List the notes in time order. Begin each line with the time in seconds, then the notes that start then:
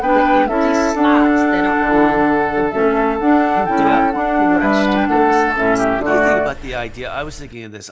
0.00 B3 D4 B4 G5
0.47 C#4 E4 A4 E5
0.93 D4 F#5
1.79 D3
2.69 A3 C#4 E5
3.19 D4 F#5
3.65 C#4 E4 G5
4.11 D4 F#5
4.60 G3 B4 E5
4.85 F#5
4.96 G5
5.06 A3 A4 F#5
5.54 A2 C#4 E5
5.77 G4
5.98 D3
6.04 A3 F#4 D5